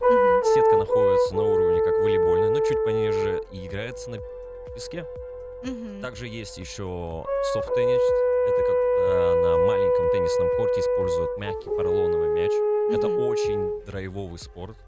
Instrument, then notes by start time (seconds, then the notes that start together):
horn
0.01 B4
0.42 A4
0.88 B4
1.33 A4
3.47 B4
7.24 C#5
7.67 B4
11.43 A4
11.66 G#4